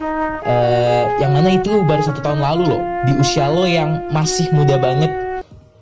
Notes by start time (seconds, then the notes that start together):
0.00 D#4
0.41 G#4
0.62 F#4
0.85 G#4
1.22 F#4
1.66 G#4
2.07 C#4
2.26 D#4
2.53 F4
4.20 F#4